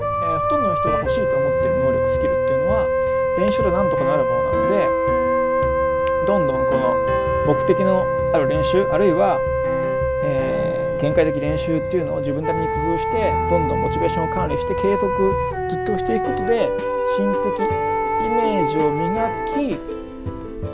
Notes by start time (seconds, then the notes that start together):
0.00 D5
1.04 C5
12.42 A4
14.48 B4
15.51 F#4
16.56 B4
17.58 A4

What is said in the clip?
えー、ほとんどの人が欲しいと思ってる能力スキルっていうのは練習でなんとかなるものなのでどんどんこの目的のある練習あるいは、えー、限界的練習っていうのを自分なりに工夫してどんどんモチベーションを管理して継続ずっとしていくことで心的イメージを磨き